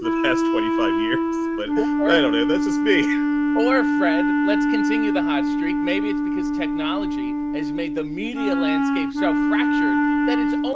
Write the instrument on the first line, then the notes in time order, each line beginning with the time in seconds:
clarinet
0.00 E4
1.64 D4
8.32 C#4
9.13 D4